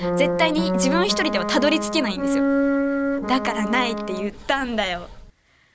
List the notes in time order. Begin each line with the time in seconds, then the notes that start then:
0.00 F3
0.55 F#3
1.06 G#3
2.15 C#4
3.21 G#3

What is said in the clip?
絶対に自分一人ではたどり着けないんですよ。だからないって言ったんだよ。